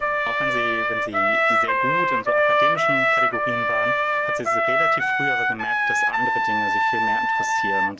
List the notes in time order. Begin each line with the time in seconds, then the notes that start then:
0.00 D5
1.12 E5
1.67 C5
2.25 D5
2.76 E5
3.32 D5
4.44 E5
4.99 F#5
5.58 G#5
6.12 A5